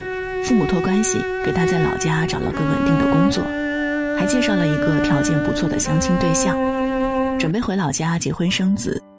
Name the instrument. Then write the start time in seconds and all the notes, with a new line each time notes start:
cello
0.00 F#4
2.53 C#4
3.33 D4
5.84 C4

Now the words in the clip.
父母托关系给他在老家找了个稳定的工作，还介绍了一个条件不错的相亲对象，准备回老家结婚生子，